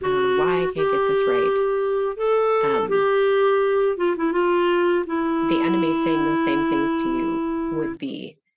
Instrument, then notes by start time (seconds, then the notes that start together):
clarinet
0.01 F#4
0.75 G4
2.17 A4
2.88 G4
3.97 F4
4.17 E4
4.32 F4
5.06 E4